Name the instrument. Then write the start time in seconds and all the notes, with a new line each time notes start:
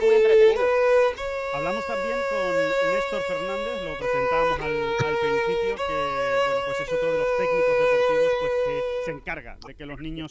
violin
0.00 A4
0.56 B4
1.16 C#5
4.01 B4
4.60 A#4
5.76 C#5
6.87 B4